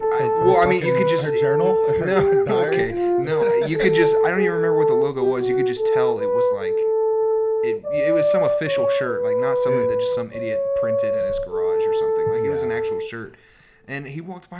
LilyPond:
\new Staff \with { instrumentName = "horn" } { \time 4/4 \tempo 4 = 146 a'2 b'4 a'4~ | a'4 g'4 a'8 g'8 f'4 | ais'4 a'4. gis'8 a'4~ | a'8 g'8 fis'4 a'4 b'4 |
a'2. d''4~ | d''4 cis''4 b'2~ | b'4 cis''2. | a'1 | }